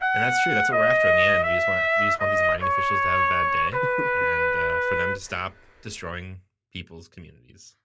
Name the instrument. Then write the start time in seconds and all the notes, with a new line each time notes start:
trumpet
0.00 F#5
0.72 D#5
1.43 E5
2.20 D#5
2.61 C#5
3.72 B4